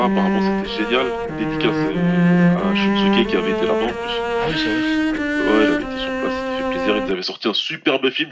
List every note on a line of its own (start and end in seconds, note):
0.00 0.65 G3
0.65 1.28 A#3
1.28 1.93 D#3
1.93 2.57 F3
2.60 3.24 G3
3.24 3.89 A3
3.89 4.50 A#3
4.50 5.15 D#4
5.17 5.81 D4
5.81 7.10 C4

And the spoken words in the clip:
Apparemment, c'était génial. Dédicace euh, à Shunsuke qui avait été là-bas en plus. Ah oui, c'est vrai. Ouais, il avait été sur place, il s'était fait plaisir. Il nous avait sorti un superbe film.